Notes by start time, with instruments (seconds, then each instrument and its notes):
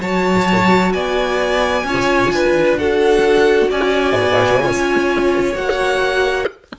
0.00 cello F#3, viola F#4, violin C#5 A5
0.92 cello B3, violin D5 G#5
1.83 cello C#4, viola F4, violin C#5
2.30 cello D4, violin B4
2.78 viola F#4, violin A4 F#5
3.69 cello C#4, violin D5 G#5
4.14 cello B3
4.61 cello C#4, viola F4, violin C#5
5.54 cello A#3, viola F#4, violin F#5